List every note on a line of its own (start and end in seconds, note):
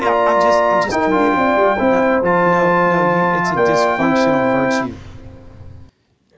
0.00 0.88 A#3
0.00 0.88 F4
0.00 0.90 D5
0.00 0.90 A#5
0.90 1.11 D#4
0.90 1.13 D#4
0.90 1.37 A#4
0.90 2.23 G5
1.11 1.35 D4
1.11 1.77 F4
1.35 1.56 C4
1.35 1.80 D5
1.56 1.78 G3
1.78 2.22 C4
1.78 2.22 E4
1.78 3.43 C5
2.22 3.54 F3
2.22 4.00 F4
2.22 3.56 A5
3.43 3.54 E5
3.55 3.98 A#3
3.55 4.00 D5
3.55 4.88 G5
3.98 4.86 C4
3.98 4.89 E4
3.98 4.89 C5